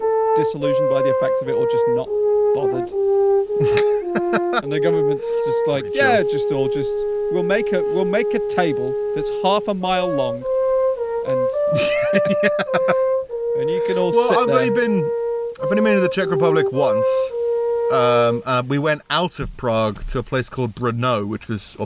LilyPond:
\new Staff \with { instrumentName = "horn" } { \time 4/4 \tempo 4 = 104 a'4 c''4. ais'4 gis'8~ | gis'8 g'16 f'16 g'4 gis'4 f'4 | gis'4 ais'4 gis'2~ | gis'1~ |
gis'4 cis''4 c''4 ais'8 c''8 | d''2 c''4 ais'4~ | ais'2. c''4 | g'4 c''4 ais'2 | }